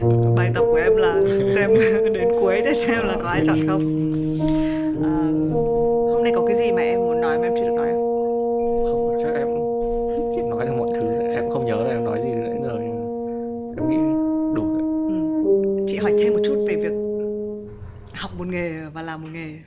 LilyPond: \new Staff \with { instrumentName = "tuba" } { \time 4/4 \tempo 4 = 109 ais,4 ais8 a8 g4 a4 | ais2 dis2 | dis'4 dis4 ais2~ | ais1~ |
ais1~ | ais1~ | ais4 dis'2. | g4 gis2. | }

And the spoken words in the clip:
Bài tập của em là xem đến cuối để xem là có ai chọn không. Ừ. Ờ, hôm nay có cái gì mà em muốn nói mà em chưa được nói không? Không chắc em nói được mọi thứ. Em không nhớ là em nói gì nãy giờ nhưng mà em nghĩ đủ rồi. Ừ. chị hỏi thêm một chút về việc học một nghề và làm một nghề.